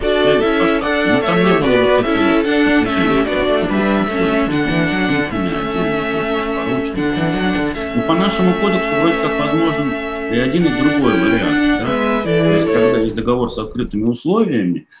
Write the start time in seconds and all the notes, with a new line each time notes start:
0.01 D4 F#4 A4 D5
0.40 C#4 E4 E5
0.81 D4 A4 D5 F#5
1.20 A3 C#5 E5
1.43 G4
1.61 B3 F#4 B4 D5
2.02 C#4 E4 A4 E5
2.44 D4 F#5
2.84 A3 C#4 E5
3.07 G4
3.25 B3 D4 F#4 D5
3.47 A3
3.69 G3 B4 E5
4.07 A3 C#4 A4
4.47 D3 D4 F#5
4.70 E3
4.91 F#3
5.09 D3
5.31 A3 C#4 E5
6.95 D3 D4 F#5
7.16 E3
7.34 F#3
7.56 D3
7.74 A3 C#4 E5
10.59 D4 F#5
11.01 C#4 E4 G5
11.40 D4
11.46 F#5
11.80 G#3 B3 B4 E5
12.24 E3 E4 A4 D5
12.45 G#4
12.64 A3 A4 C#5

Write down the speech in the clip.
осуществляли поставки, но там не было вот этой вот напряжения, да, что общие условия признаны действительными, а отдельные вроде беспорочные и так далее. Но по нашему кодексу вроде как возможен и один, и другой вариант. Да? То есть, когда есть договор с открытыми условиями,